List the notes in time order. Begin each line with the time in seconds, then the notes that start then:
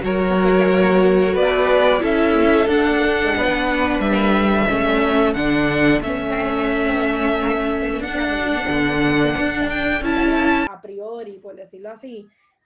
0.00 F#3 F#4 A#4 C#5
1.33 B3 B4 D5
1.99 C#4 E4 A4 E5
2.67 D4 F#5
3.36 B3 B4
3.99 G3 E5
4.68 A3 C#4 A4
5.33 D3 D4 F#5
6.00 A3 C#4 E5
8.00 D4 F#5
8.68 D3
9.37 D4
9.69 G5
10.01 C#4 E4 A5